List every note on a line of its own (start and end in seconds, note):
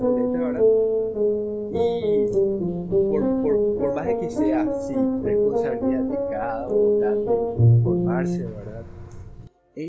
0.00 0.56 B3
0.56 1.14 A3
1.14 1.72 G#3
1.74 2.01 A#3
2.01 2.30 G#3
2.32 2.59 G3
2.59 2.89 F3
2.90 3.19 G3
3.20 3.47 C4
3.47 3.76 G#3
3.79 4.04 C#4
4.04 4.33 A#3
4.35 4.64 D#4
4.64 4.92 C#4
4.92 5.22 C4
5.23 5.52 G#3
5.52 5.80 A#3
5.80 6.09 C4
6.09 6.67 C#4
6.68 7.26 G#3
7.26 7.55 A#3
7.57 7.83 A#2
7.83 8.42 F3